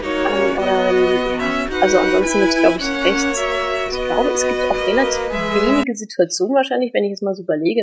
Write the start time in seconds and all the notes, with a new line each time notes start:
0.00 A#3 D#4 F#4 C#5
0.30 C#4
0.56 B3 D#5
1.39 C#4 E5
1.67 D#4 F#4 B4 F#5
2.22 E4 G#5
2.78 A#3 C#4 C#5 F#5
3.35 F#4 E5
3.90 B3 B4 D#5
4.76 A#3
5.28 G#3 G#4 E5